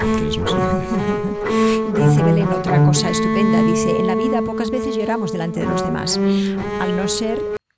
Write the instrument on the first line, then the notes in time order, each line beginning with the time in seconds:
double bass
0.00 A3
0.49 F#3
0.97 G#3
1.48 A3
1.99 D3
2.17 E3
2.44 F#3
2.71 D3
2.94 A3
5.63 F#3
6.10 G3
6.60 G#3